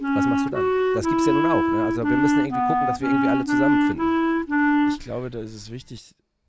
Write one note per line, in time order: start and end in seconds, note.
0.00 0.50 C#4
0.51 1.00 F#4
1.00 1.99 E4
2.00 2.48 D4
2.48 2.97 B3
2.98 3.44 C#4
3.44 3.94 D4
3.95 4.45 E4
4.47 4.96 D4